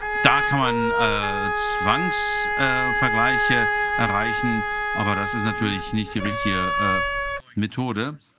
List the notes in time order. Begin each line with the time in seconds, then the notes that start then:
0.00 G#4
0.62 A#4
1.21 G#4
6.19 C#5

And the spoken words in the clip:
Da kann man äh, Zwangsvergleiche erreichen, aber das ist natürlich nicht die richtige Methode.